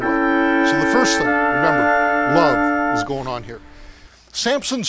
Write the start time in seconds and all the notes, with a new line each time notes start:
0.00 C#4 E4 A4 G5
1.22 D4 F5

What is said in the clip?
way. So, the first thing, remember, love is going on here. Samson's